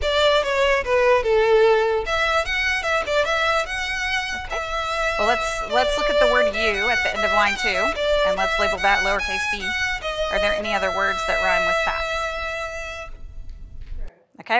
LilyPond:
\new Staff \with { instrumentName = "violin" } { \time 4/4 \tempo 4 = 147 d''4 cis''4 b'4 a'4~ | a'4 e''4 fis''4 e''8 d''8 | e''4 fis''2 e''4~ | e''2 d''2 |
e''8 fis''4 e''8. g''16 fis''8 e''8 d''8~ | d''8 e''4 fis''4 gis''4 fis''8~ | fis''8 dis''4. e''2~ | e''1 | }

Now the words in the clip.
Yes, thank you. Okay. Well, let's let's look at the word you at the end of line 2 and let's label that lowercase b. Are there any other words that rhyme with that? Okay,